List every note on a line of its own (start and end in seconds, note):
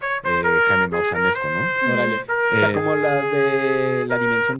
0.01 0.23 C#5
0.24 0.43 C5
0.43 0.89 A#4
0.92 1.14 G#4
1.14 1.35 A#4
1.35 2.25 C5
2.28 2.73 A#4
2.74 4.09 G#4
4.09 4.54 A#4